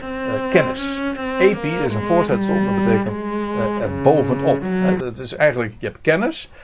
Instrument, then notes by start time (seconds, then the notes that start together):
cello
0.00 C4
0.77 C#4
1.15 C4
1.52 A#3
1.90 G#3
2.29 G3
3.07 G#3
3.84 C#3
4.61 F#3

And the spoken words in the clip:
uh, kennis. Epi, is een voorzetsel, dat betekent uh, er bovenop. Het is eigenlijk, je hebt kennis.